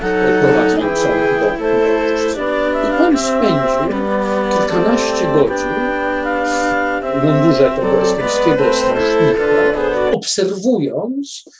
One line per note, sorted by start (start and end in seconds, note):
0.00 0.79 F#3
0.00 0.80 D#4
0.00 0.77 A4
0.00 0.78 F#5
0.77 1.57 E3
0.77 1.55 G#4
0.77 1.58 G5
0.83 2.34 E4
1.57 2.35 A3
1.57 2.33 A4
1.57 2.35 C5
2.33 3.12 B3
2.33 3.12 D4
2.33 7.78 G4
2.33 2.73 D5
2.73 2.91 E5
2.91 3.10 F5
3.12 3.89 C4
3.12 3.91 C4
3.12 3.87 E5
3.87 4.67 G3
3.87 4.69 B3
3.87 5.43 D5
4.68 5.46 A3
4.68 5.47 C4
5.46 7.00 B3
5.46 7.02 D4
5.46 6.24 G5
6.24 7.01 F5
7.00 7.78 C4
7.00 8.19 C4
7.00 7.79 E5
7.80 8.20 F#3
7.80 8.19 A4
7.80 8.56 D5
8.19 8.57 G#3
8.19 8.58 B3
8.19 8.96 B4
8.56 9.35 A3
8.56 8.96 C4
8.56 9.34 C5
8.96 9.35 E4
8.96 9.74 A4
9.37 10.14 D3
9.37 9.74 F4
9.37 9.76 B4
9.74 10.13 B3
9.74 9.93 G#4
9.74 9.94 C5
9.94 10.13 F#4
9.94 10.14 D5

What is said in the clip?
e, prowadzącą do Bełżca. I on spędził kilkanaście godzin mundurze tego estońskiego strażnika, obserwując